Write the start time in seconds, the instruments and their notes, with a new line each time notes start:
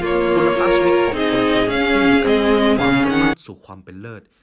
0.00 cello A#3, viola A#3, violin F4 C#5
0.55 viola F4, violin A#4
1.11 cello C4, viola D#4, violin G#4 D#5
1.66 cello C#4, viola C#4, violin F5
2.22 cello G#3, viola C4, violin D#5
2.77 cello C#3, viola C#4, violin F5
3.08 cello D#3, violin F#5